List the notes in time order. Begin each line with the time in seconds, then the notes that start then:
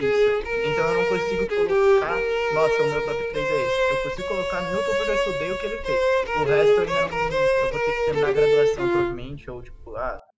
0.00 G#4
0.44 A#4
1.49 G#4
1.68 G4
2.08 A#4
3.33 C5
4.17 C#5
5.83 C5
6.26 A#4
6.45 G#4
6.87 C#5
7.11 A#4
7.30 C5
7.71 A#4
8.14 A4
8.24 G4
8.34 A4
8.78 F4